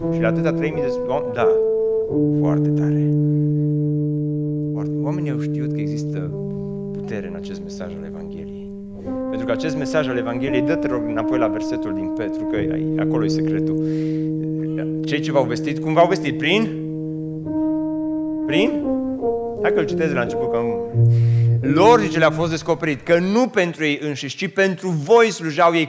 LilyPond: \new Staff \with { instrumentName = "tuba" } { \time 4/4 \tempo 4 = 86 e4 b4 a4 d4~ | d1~ | d4 g2.~ | g4 c'2 d'4 |
dis'2 dis2~ | dis1~ | dis4 dis'4. d'8 c'8 ais8 | gis8 f8 ais4 ais,4 dis4 | }